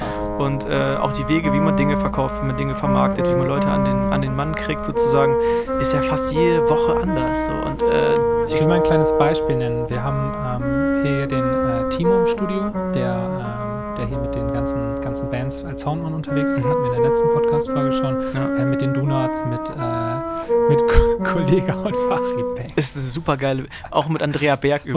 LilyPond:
\new Staff \with { instrumentName = "bassoon" } { \time 4/4 \tempo 4 = 85 gis,4 gis4 g4 gis4 | g8 f8 g4 gis4 ais4 | c'4 ais4 dis'4 ais4 | dis2 gis4 cis'4 |
c'4 ais8 gis8 fis4 gis4 | cis2. cis'8 b8 | ais4 c'4 cis'4 dis'4 | e'4 ais4 fis4 b4 | }